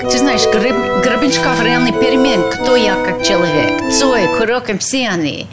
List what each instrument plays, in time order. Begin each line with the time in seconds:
0.00 tuba B3, saxophone F#4, horn B4, violin D#5
0.37 tuba A3
0.65 tuba G3, saxophone B3, violin E5
0.97 tuba F#3
1.26 tuba E3, saxophone E4, violin G5
1.92 tuba A3, horn C5, violin F#5
2.56 tuba B3, saxophone D#4, horn B4
3.18 saxophone E4, tuba E4, violin G5
3.52 tuba D4
3.81 tuba C4, horn A4, violin A5
4.14 tuba B3, horn B4